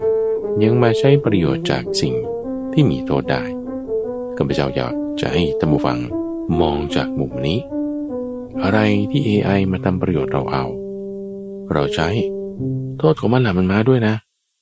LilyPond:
\new Staff \with { instrumentName = "tuba" } { \time 4/4 \tempo 4 = 148 a4 gis4 a4 e4 | f8 g8 a8 ais8 c'2 | b4 c'8 a8 b4 cis'4 | d'4 a4 d'4 e'4 |
f'4 c'4 cis'4 d'4 | b4 c'2 c4~ | c4 g2.~ | g4 gis4 g4 c4 | }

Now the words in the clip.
ยังมาใช้ประโยชน์จากสิ่งที่มีโทษได้ก็พเจ้าอยากจะให้ท่านผู้ฟังมองจากมุมนี้อะไร ที่ AI มาทำประโยชน์เราเอา เราใช้โทษของมันหละมันมาด้วยนะ